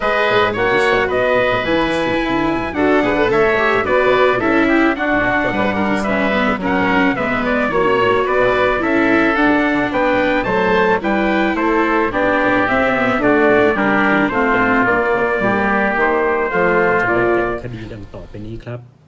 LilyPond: <<
  \new Staff \with { instrumentName = "trumpet" } { \time 4/4 \tempo 4 = 109 dis''4 fis''4 dis''4 gis''4~ | gis''4 fis''4 e''4 d''4 | e''4 fis''2 e''4 | fis''4 e''8 d''8 cis''4 d''4 |
e''4 fis''4 g''4 a''4 | g''4 c''4 d''4 e''4 | d''4 ais'4 c''4 d''4~ | d''4 c''2 d''4 | }
  \new Staff \with { instrumentName = "oboe" } { \time 4/4 b'4 cis''4 b'2~ | b'4 a'8 b'8 cis''4 b'4 | a'8 g'8 fis'4 b'8 ais'8 b'4 | ais'4 b'4 cis''4 b'4 |
a'2 b'4 c''4 | b'4 a'4 g'2 | fis'4 g'4 f'2 | g'2 f'2 | }
  \new Staff \with { instrumentName = "viola" } { \time 4/4 gis'4 fis'2 e'4~ | e'4 fis'8 gis'16 a'8. g'8 fis'4 | e'4 d'2 cis'8 b8 | cis'4 b4 fis'2 |
e'4 d'2 a4 | e'2 d'4 c'8 b8 | a4 d'4 c'4 ais4~ | ais2 a4 f4 | }
  \new Staff \with { instrumentName = "bassoon" } { \time 4/4 gis4 ais4 b4 e4 | e'4 d'4 a4 b4 | cis'4 d'4 g2 | fis4 gis4 ais4 b4 |
cis'4 d'4 b4 fis4 | g4 a4 b4 c'4 | d'4 g4 a4 ais4 | g4 dis4 f4 ais,4 | }
>>